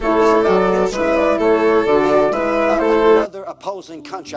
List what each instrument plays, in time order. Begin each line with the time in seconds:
0.00 bassoon A3, horn E4, violin A4, flute C#5
0.42 bassoon F#3, horn F#4, flute D5
0.91 bassoon G#3, horn E4, violin B4, flute E5
1.16 flute D5
1.38 bassoon A3, violin A4, flute C#5
1.86 bassoon D3, horn F#4, flute D5
2.30 bassoon G#3, horn E4, violin B4, flute E5
2.78 bassoon A3, violin A4, flute C5